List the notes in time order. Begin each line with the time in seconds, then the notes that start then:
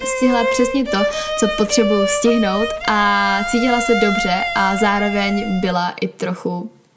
0.00 C5
0.85 D5
1.11 D#5
1.69 D5
2.24 D#5
2.80 F5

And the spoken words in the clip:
stihla přesně to, co potřebuji stihnout a cítila se dobře a zároveň byla i trochu